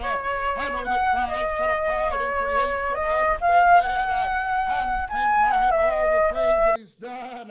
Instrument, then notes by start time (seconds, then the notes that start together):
flute
0.02 C#5
0.84 F#5
1.27 D#5
2.10 C#5
2.94 D#5
3.40 F5
3.81 F#5
5.09 G#5
5.51 F#5
5.71 E5
5.90 D#5
6.34 E5